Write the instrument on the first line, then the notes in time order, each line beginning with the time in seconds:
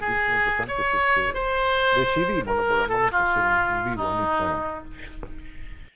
oboe
0.00 G#4
0.67 C#5
1.34 C5
2.46 A#4
2.89 A4
3.11 F4
3.95 D#4